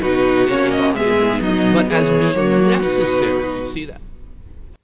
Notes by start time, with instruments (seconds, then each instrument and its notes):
0.00 cello B2, viola D#4, violin F#4 B4
0.48 cello A#3, viola C#4, violin C#5
0.70 violin D#5
0.93 cello G#3, viola B3, violin G#4 E5
1.41 cello F#3, violin D#4 D#5
1.88 cello E3, violin G#4 C#5
2.34 cello F#3, viola A#3, violin F#4
2.80 cello B2, viola D#4, violin B4